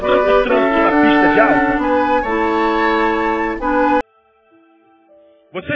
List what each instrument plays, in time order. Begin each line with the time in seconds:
0.00 bassoon B3, clarinet F#4, oboe B4, flute D5
0.23 clarinet G4
0.44 bassoon C#4, clarinet F#4, oboe A4, flute E5
0.70 clarinet E4
0.89 bassoon D4, clarinet D4, flute F#5
1.37 bassoon C#4
1.77 bassoon B3, oboe B4, flute G#5
2.22 bassoon A3, clarinet E4, oboe C#5, flute A5
3.59 bassoon B3, clarinet D4, oboe B4, flute G#5